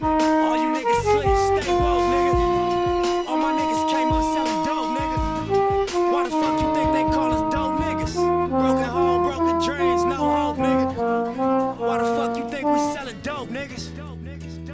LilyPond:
\new Staff \with { instrumentName = "saxophone" } { \time 4/4 \tempo 4 = 148 dis'2 ais'8 gis'8 g'4 | f'1 | dis'1~ | dis'4. g'4 f'4 dis'8~ |
dis'1 | f'4 c'4 f'4 e'4 | f'4 d'4 c'4 ais4 | c'4 ais2 d'4 | }